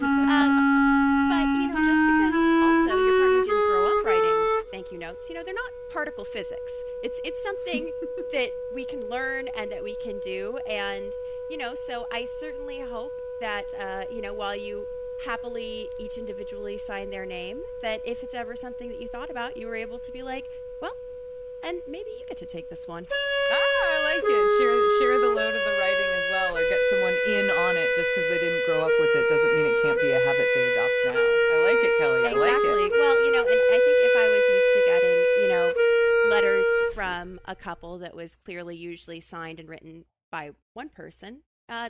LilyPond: \new Staff \with { instrumentName = "clarinet" } { \time 4/4 \tempo 4 = 52 cis'4. dis'8 e'8 fis'8 gis'8 a'8 | b'1~ | b'1~ | b'1~ |
b'1 | cis''4 gis'4 cis''4 b'4~ | b'4 ais'4 b'4 ais'4 | gis'8 ais'8 b'2 ais'4 | }